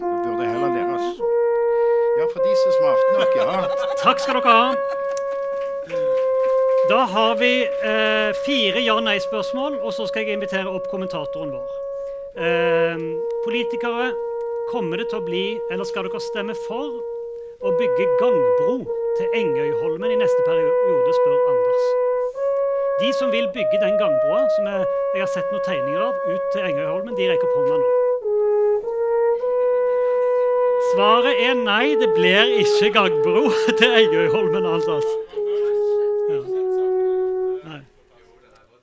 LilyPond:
\new Staff \with { instrumentName = "horn" } { \time 4/4 \tempo 4 = 51 f'4 ais'4 c''4 cis''4~ | cis''4 c''4 cis''2~ | cis''2~ cis''8 b'8 ais'4~ | ais'2. b'4 |
ais'4 b'2 cis''4 | dis''4 cis''2 b'4 | gis'8 ais'8 b'2 a'8 gis'8 | a'2 gis'4 fis'4 | }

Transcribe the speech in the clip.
Vi burde heller lære oss Ja, for de som er smarte nok, ja. Takk skal dere ha. Da har vi eh, fire ja-nei-spørsmål, og så skal jeg invitere opp kommentatoren vår. Eh, politikere, kommer det til å bli, eller skal dere stemme for å bygge gangbro til Engøyholmen i neste periode, spør Anders. De som vil bygge den gangbroa, som jeg, jeg har sett noen tegninger av, ut til Engøyholmen, de rekker opp hånda nå. Svaret er nei, det blir ikke gangbro til Engøyholmen. Anders. Ja. Nei.